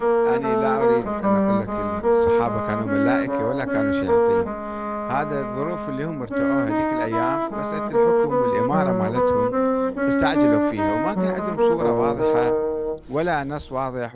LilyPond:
\new Staff \with { instrumentName = "bassoon" } { \time 4/4 \tempo 4 = 148 ais4 a4 ais8 gis8 g4 | gis4 ais4 gis4 cis'4 | cis4 cis'4 ais4 gis4~ | gis2.~ gis8 cis'8~ |
cis'8 dis'4 e'4 gis4 ais8~ | ais8 b4 fis4 b4 c'8~ | c'8 cis'4 d'4 dis'4 fis8 | gis8 ais8 ais,4 dis2 | }